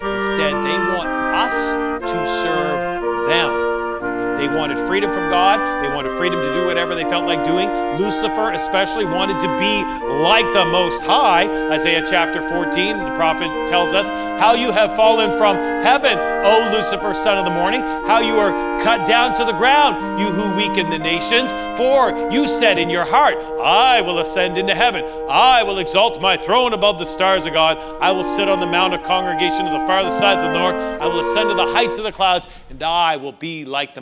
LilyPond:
<<
  \new Staff \with { instrumentName = "flute" } { \time 4/4 \tempo 4 = 60 d''4 dis''4 f''4 d''4 | ais'4 g''4 dis''4 f''4 | g''4 a''4 ais''4 g''4~ | g''2 f''2 |
dis''4 g''4 gis''4 g''8 gis''8 | ais''4 f''2 g''4~ | g''1 | gis''4 g''4 f''8 dis''8 cis''4 | }
  \new Staff \with { instrumentName = "oboe" } { \time 4/4 ais'8 a'8 g'4 c''4 ais'4 | f'4 d''4 c''4 ais'4~ | ais'4 c''4 d''4 ais'4~ | ais'4 c''2 ais'8 gis'8 |
g'4 ais'2.~ | ais'4 c''4 ais'2~ | ais'1~ | ais'2 c''4 ais'4 | }
  \new Staff \with { instrumentName = "clarinet" } { \time 4/4 g'8 f'8 dis'8 d'8 f'2 | d'2 g'4 f'4 | dis'2 f'4 dis'4~ | dis'2. d'4 |
ais4 dis'4 f'4 dis'4~ | dis'2 d'4 dis'4~ | dis'1 | f'4 dis'4 c'4 f'4 | }
  \new Staff \with { instrumentName = "bassoon" } { \time 4/4 g4 c'8 ais8 a8 f8 ais4 | ais,4 ais8 b8 c'4 d'4 | dis'4 c'4 ais4 dis4 | dis'8 d'8 c'8 ais8 gis4 ais4 |
dis4 dis'4 d'4 dis'4 | g4 gis4 ais4 dis4~ | dis2. dis'4 | d'4 dis'4 a4 ais4 | }
>>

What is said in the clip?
Instead, they want us to serve them. They wanted freedom from God. They wanted freedom to do whatever they felt like doing. Lucifer, especially, wanted to be like the Most High. Isaiah chapter 14, the prophet tells us, How you have fallen from heaven, O Lucifer, son of the morning, how you are cut down to the ground, you who weaken the nations. For you said in your heart, I will ascend into heaven. I will exalt my throne above the stars of God. I will sit on the mount of congregation of the farthest sides of the north. I will ascend to the heights of the clouds, and I will be like the